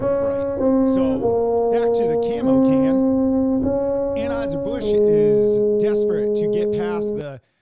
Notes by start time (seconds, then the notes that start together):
0.00 C#4
0.59 C4
1.21 A#3
2.41 C4
3.63 C#4
4.80 G#3